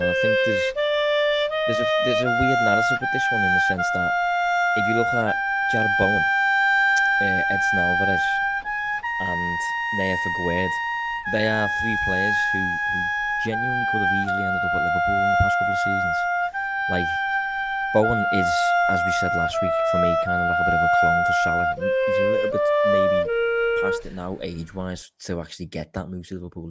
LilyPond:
\new Staff \with { instrumentName = "clarinet" } { \time 4/4 \tempo 4 = 80 c''4 d''4 dis''4 f''4 | g''4 f''2 g''4~ | g''2.~ g''8 gis''8 | ais''2. gis''4~ |
gis''2 g''4 f''4~ | f''2 g''2 | f''2 e''4 f''4~ | f''4 c''4 d''4 ais'4 | }